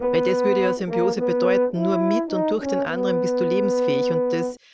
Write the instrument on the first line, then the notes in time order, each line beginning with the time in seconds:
horn
0.00 B3
0.87 A#3
1.15 B3
1.74 E4
2.28 D#4
2.59 C#4
2.86 B3